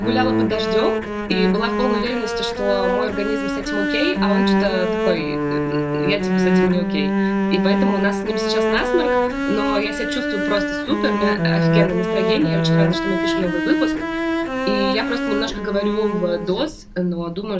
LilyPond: \new Staff \with { instrumentName = "cello" } { \time 4/4 \tempo 4 = 116 a,4 a4 gis8 fis8 gis4 | ais4 b4 cis'4 d'4 | g4 a4 d2 | fis4 g2. |
a4 b4 cis'4 d'4~ | d'4 gis4 e4 a4 | e4 e'4 dis'4 e'4 | c'4 cis'4 gis2 | }